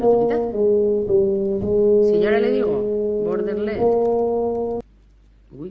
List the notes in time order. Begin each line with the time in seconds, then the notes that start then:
0.00 A#3
0.53 G#3
1.07 G3
1.61 G#3
3.77 A#3